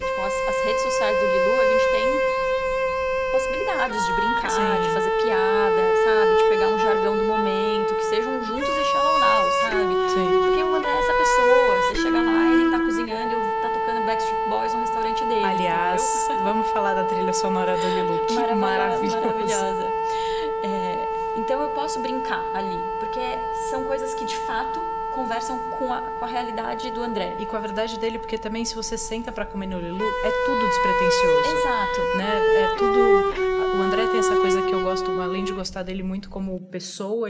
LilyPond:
\new Staff \with { instrumentName = "violin" } { \time 4/4 \tempo 4 = 54 c''2.~ c''8 ais'8 | a'2.~ a'8. cis''16~ | cis''8. fis'4 b'4 e'4 a'16~ | a'1~ |
a'1~ | a'1~ | a'2. b'4~ | b'4 a'8 g'8 fis'2 | }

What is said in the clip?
Tipo, as, as redes sociais do Lilu, a gente tem possibilidades de brincar, Sim. de fazer piada, sabe? De pegar um jargão do momento, que sejam juntos e shallow now, sabe? Sim. Porque o André é essa pessoa. Você chega lá, ele tá cozinhando e tá tocando Backstreet Boys no restaurante dele. Aliás, entendeu? vamos falar da trilha sonora do Lilu. Que maravilhosa. Maravilhosa. É, então eu posso brincar ali, porque são coisas que de fato conversam com a, com a realidade do André. E com a verdade dele, porque também se você senta para comer no Lilu, é tudo despretensioso. Exato. Né? É tudo... O André tem essa coisa que eu gosto, além de gostar dele muito como pessoa,